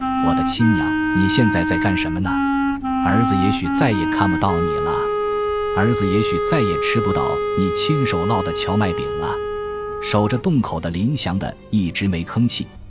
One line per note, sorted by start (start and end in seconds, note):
0.00 0.55 C4
0.57 2.22 D#4
2.22 2.78 C#4
2.80 3.61 C4
3.61 3.89 C#4
3.89 4.44 D#4
4.44 10.42 G#4